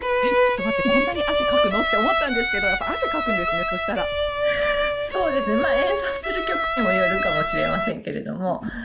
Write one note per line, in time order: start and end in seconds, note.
0.01 0.57 B4
0.57 1.14 C#5
1.14 1.70 D5
1.70 2.27 E5
2.28 2.80 F#5
2.80 3.93 E5
3.96 5.09 D5
5.10 6.22 C#5
6.22 7.92 E5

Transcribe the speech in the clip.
え、ちょっと待って、こんなに汗かくのって思ったんですけど、やっぱ汗かくんですね、そしたら。そうですね。まあ演奏する曲にもよるかもしれませんけれども、